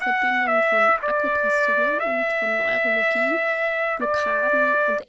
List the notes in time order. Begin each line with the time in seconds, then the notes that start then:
0.00 F#5
0.47 E5
1.02 D5
1.99 E5
4.00 D5